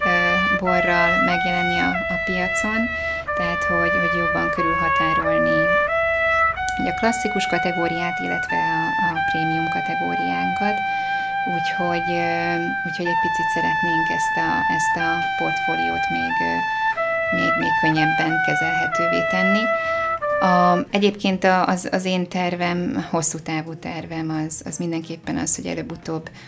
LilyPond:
\new Staff \with { instrumentName = "trumpet" } { \time 4/4 \tempo 4 = 92 d''4 e''4 fis''4 e''4~ | e''4 d''2 cis''4 | d''4 e''4 fis''2~ | fis''4 a''4 g''2~ |
g''1 | a''2. g''4~ | g''4 a''4 e''4 a''8 g''8 | fis''4 e''2 d''4 | }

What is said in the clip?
borral megjelenni a, a piacon, tehát hogy, hogy jobban körülhatárolni a klasszikus kategóriát, illetve a, a prémium kategóriánkat, úgyhogy, úgyhogy egy picit szeretnénk ezt a, ezt a portfóliót még, még, még könnyebben kezelhetővé tenni. A, egyébként az, az én tervem, hosszú távú tervem az, az mindenképpen az, hogy előbb-utóbb